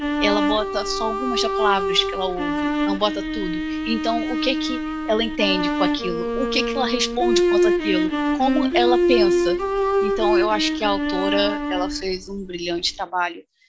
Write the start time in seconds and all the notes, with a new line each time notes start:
0.00 D4
0.57 G4
2.38 D4
3.01 D#4
5.39 D4
5.99 A#3
7.19 F4
7.79 D#4
8.09 D4
8.41 C4
8.71 F4
9.58 G4
10.19 F4
10.49 D#4
10.81 D4